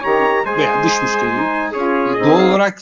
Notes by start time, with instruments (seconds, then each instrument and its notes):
0.00 bassoon D#3, saxophone G4, trumpet C#5 A#5
0.45 bassoon G#3, saxophone G#4, trumpet C5 G#5
1.32 saxophone D#4
1.71 bassoon C#4, saxophone F4, trumpet G#4 C#5
2.13 bassoon C4, saxophone D#4, trumpet D#5
2.38 trumpet F5